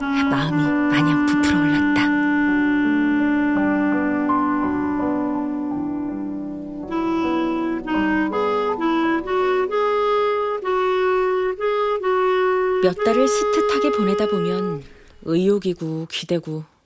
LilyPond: \new Staff \with { instrumentName = "clarinet" } { \time 4/4 \tempo 4 = 130 cis'4 d'2.~ | d'1~ | d'1~ | d'2. e'4~ |
e'4 dis'4 gis'4 e'4 | fis'4 gis'2 fis'4~ | fis'4 gis'4 fis'2 | gis'1 | }